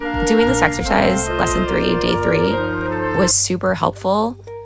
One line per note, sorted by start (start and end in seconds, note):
0.00 0.82 A#3
0.00 0.81 D4
0.00 0.83 A#4
0.00 1.24 F5
0.83 1.66 A3
0.83 1.25 C4
0.83 2.07 C5
1.24 2.51 F4
1.24 1.65 D#5
1.65 2.47 A#3
1.65 2.48 D5
2.07 2.90 A#4
2.47 3.31 F3
2.47 3.31 D#4
2.47 3.31 C5
2.90 3.31 A4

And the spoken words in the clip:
Doing this exercise, lesson three, day three, was super helpful.